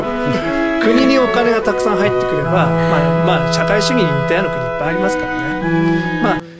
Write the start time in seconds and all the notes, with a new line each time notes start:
0.00 G#3 B3 B4 E5
0.42 C#4 E4 G#4
0.82 A3 C#5
1.22 F#3 A4
1.60 B3 F#4 B4 D#5
2.04 B2
2.42 E3 G#4 E5
4.81 B3 D#4 F#5
5.61 E3 E4 G#5
6.04 D#4